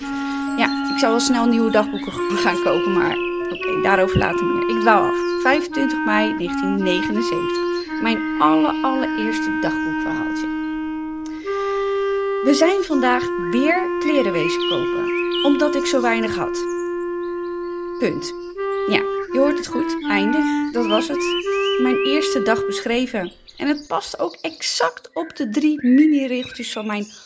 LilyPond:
\new Staff \with { instrumentName = "clarinet" } { \time 4/4 \tempo 4 = 84 cis'2. f'4~ | f'4 fis'4 f'2 | dis'4 cis'8 dis'8 f'4 dis'4~ | dis'1 |
g'2 f'2~ | f'1~ | f'2 g'4 f'8 e'8 | d'4 e'8 f'8 g'2 | }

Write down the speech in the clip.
Ja, ik zou wel snel nieuwe dagboeken gaan kopen, maar oké, daarover later meer. Ik dwaal af. 25 mei 1979. Mijn aller, allereerste dagboekverhaaltje. We zijn vandaag weer kleren wezen kopen, omdat ik zo weinig had. Punt. Ja, je hoort het goed. Einde. Dat was het. Mijn eerste dag beschreven. En het past ook exact op de drie mini-regeltjes van mijn